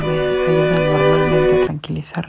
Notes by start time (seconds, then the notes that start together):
0.00 B3 F#4 B4 D5
0.85 G4
1.27 F#4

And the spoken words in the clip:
me ayudan normalmente a tranquilizar